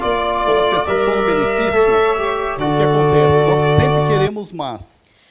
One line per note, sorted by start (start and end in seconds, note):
0.00 0.45 A#3
0.00 0.86 F4
0.00 1.71 D5
0.00 0.86 D5
0.45 0.86 A3
0.86 1.71 G3
0.86 1.73 A#4
0.86 2.58 E5
1.71 2.57 A3
1.71 2.16 A4
1.71 2.59 C#5
2.16 2.59 G4
2.57 4.27 D3
2.57 4.27 F#4
2.57 4.27 A4
2.57 4.27 D5